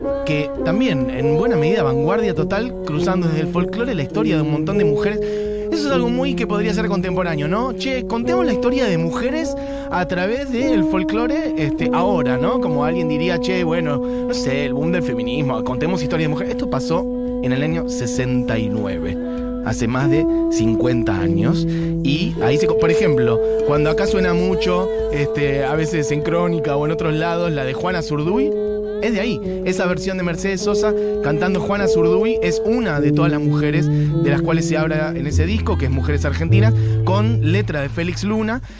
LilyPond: \new Staff \with { instrumentName = "tuba" } { \time 4/4 \tempo 4 = 51 cis'8 c'8 ais4 fis8 f8 fis8 dis8 | gis4 f4 fis4 b4 | cis'4 dis'4 b2~ | b1~ |
b4 e'4 e4 a4~ | a1 | gis4 fis4 gis4 a4 | d4 e4 e,4 a,4 | }